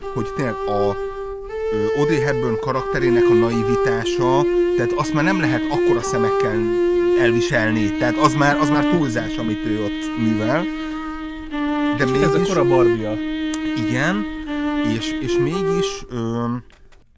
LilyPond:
\new Staff \with { instrumentName = "viola" } { \time 4/4 \tempo 4 = 120 g'2. a'4~ | a'4. g'8 f'4 g'4 | f'2 dis'4. f'8 | g'4 f'2 dis'4~ |
dis'4 d'4 dis'2~ | dis'2. d'4 | g'4 f'4 dis'2~ | dis'4 d'4 dis'8 f'8 g'4 | }